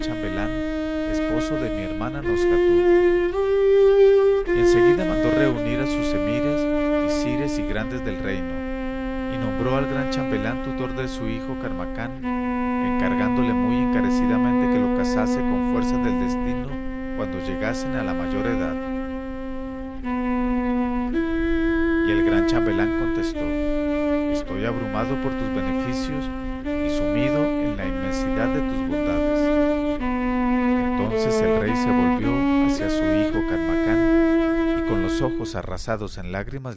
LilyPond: \new Staff \with { instrumentName = "viola" } { \time 4/4 \tempo 4 = 54 dis'2 f'4 g'4 | f'8 dis'8 d'2 c'4~ | c'2. b4~ | b2. c'4~ |
c'2 b4 e'4~ | e'4 d'4 c'2 | d'4 c'4 d'4 b4 | a8 b8 cis'8 dis'8 e'2 | }